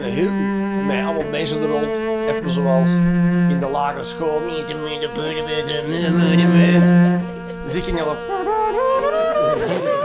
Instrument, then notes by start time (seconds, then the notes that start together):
cello
0.00 G3
1.22 A3
2.42 F3
3.64 A#3
6.01 F3
7.20 A#3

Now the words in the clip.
nee, heel, met allemaal mensen er rond. Even zoals in de lagere school. Dus ik ging al op...